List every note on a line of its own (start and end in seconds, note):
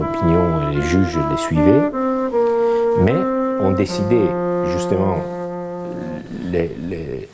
0.00 0.73 E4
0.73 1.12 F4
1.12 1.51 E4
1.54 1.92 D4
1.92 2.31 C4
2.31 3.07 A#3
3.07 3.85 C4
3.87 6.21 F3